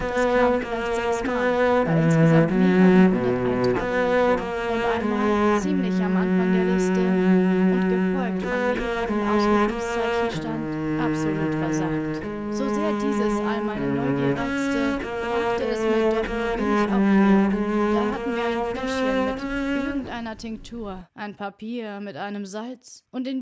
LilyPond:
\new Staff \with { instrumentName = "cello" } { \time 4/4 \tempo 4 = 96 b4 ais4 b4 e4 | fis4 b,4 b4 ais4 | gis4 fis2.~ | fis4. b8 ais8 gis4 ais8~ |
ais8 dis2. gis8~ | gis2 cis4 cis'4 | ais4 a4 ais8 gis8 g4 | gis4 ais4 c'4 cis'4 | }